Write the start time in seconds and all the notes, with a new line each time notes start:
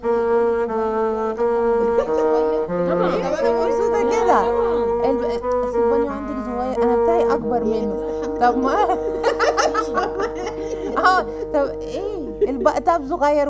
0.02 A#3
0.67 A3
1.36 A#3
2.05 D#3
2.67 F3
3.40 A#3
5.41 B3
5.72 A#3
6.08 G#3
6.74 A#3
7.39 D#3